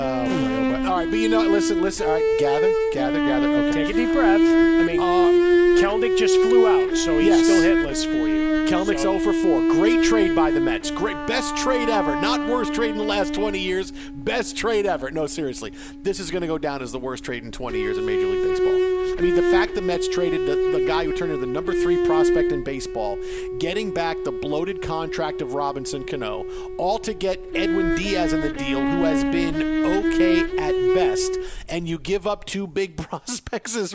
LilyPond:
\new Staff \with { instrumentName = "viola" } { \time 4/4 \tempo 4 = 61 c'4 e'4 a'4 d'4 | e'4 f'4 fis'4 e'4 | dis'4 e'2 d'4~ | d'2 cis'2~ |
cis'2 fis'4. f'8 | fis'2 f'4 fis'4~ | fis'1 | e'8 dis'8 cis'4 dis'8 e'8 fis'4 | }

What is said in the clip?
oh boy, oh boy. All right, but you know, listen, listen. All right, gather, gather, gather. Okay, Take a deep breath. I mean, Kelnick just flew out, so he's Uh, yes. still hitless for you. Kelnick's So- 0 for 4. Great trade by the Mets. Great best trade ever. Not worst trade in the last 20 years. Best trade ever. No, seriously. This is going to go down as the worst trade in 20 years in Major League Baseball. I mean, the fact the Mets traded the, the guy who turned into the number 3 prospect in baseball, getting back the bloated contract of Robinson Cano, all to get Edwin Diaz in the deal who has been okay at best, and you give up two big prospects as